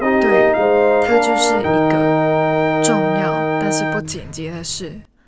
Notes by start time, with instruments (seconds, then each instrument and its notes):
0.00 tuba C4, trombone D#4, horn G4, trumpet D#5
0.28 tuba A#3
0.53 tuba G#3, horn C5, trumpet F5
1.08 tuba A#3, trombone D4, horn A#4
1.63 tuba D#3, trombone D#4, trumpet G5